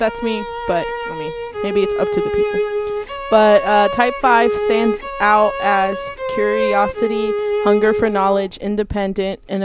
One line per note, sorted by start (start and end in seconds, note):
0.00 1.52 A#4
1.52 3.06 G#4
3.07 4.22 C#5
4.22 4.99 G#4
5.01 6.16 C#5
6.17 6.93 C5
6.93 8.47 G#4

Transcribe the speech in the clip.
that's me, but I mean, maybe it's up to the people. But uh, type five stands out as curiosity, hunger for knowledge, independent, and